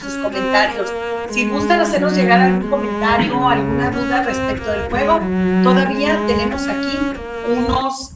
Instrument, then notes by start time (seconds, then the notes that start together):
cello
0.01 C#4
0.32 C4
0.66 A#3
1.28 G#3
1.96 F#3
2.61 G#3
3.27 C#3
3.92 C#4
4.24 C4
4.57 A#3
4.92 G#3
5.21 F#3
5.87 G#3
6.53 C#4
7.15 A#3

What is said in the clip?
sus comentarios. Si gustan hacernos llegar algún comentario, alguna duda respecto del juego, todavía tenemos aquí unos